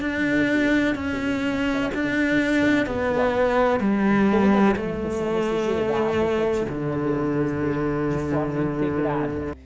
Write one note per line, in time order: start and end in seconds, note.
0.00 0.95 D4
0.95 1.90 C#4
1.94 2.86 D4
2.86 3.80 B3
3.80 4.75 G3
4.76 6.66 A3
6.69 9.53 D3